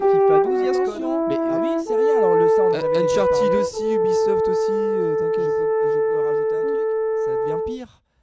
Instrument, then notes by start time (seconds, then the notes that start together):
horn
0.00 G4
0.45 F#4
0.94 E4
1.86 A4
2.78 B4
3.73 A4